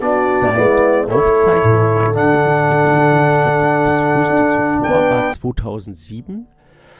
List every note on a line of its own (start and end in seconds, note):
0.00 0.54 B3
0.00 0.54 D4
0.00 0.52 F#4
0.00 1.08 D5
0.52 1.07 G#3
0.52 1.07 B3
0.52 1.06 E4
1.07 1.61 A3
1.07 2.13 E4
1.07 4.82 A4
1.07 2.16 C#5
1.62 2.16 A2
2.13 4.29 D3
2.13 5.34 D4
2.13 4.83 F#5
4.29 4.83 D4
4.83 5.34 B3
4.83 5.34 B4
4.83 5.34 G5